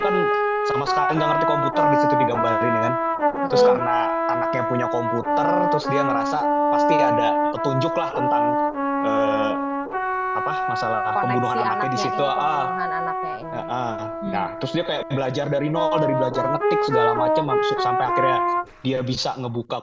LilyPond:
\new Staff \with { instrumentName = "trombone" } { \time 4/4 \tempo 4 = 103 gis'4. fis'8 e'4 d'4 | e'4. d'16 cis'16 b8 e'4.~ | e'4 d'4 cis'4 d'4~ | d'4 e'4 d'4 cis'4~ |
cis'4 fis'2.~ | fis'2. e'4~ | e'2. dis'4 | e'8 gis'8 a'8 dis'8 gis'8 fis'8 f'4 | }